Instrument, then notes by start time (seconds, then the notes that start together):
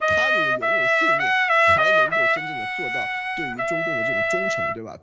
trumpet
0.01 D#5
0.61 E5
1.19 F#5
1.49 E5
1.78 D#5
2.11 E5
2.36 F#5
3.58 E5